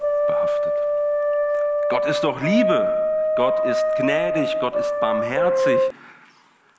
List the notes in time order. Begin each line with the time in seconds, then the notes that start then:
0.00 D5
2.41 D#5
4.72 D5
5.33 C5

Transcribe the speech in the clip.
behaftet. Gott ist doch Liebe, Gott ist gnädig, Gott ist barmherzig,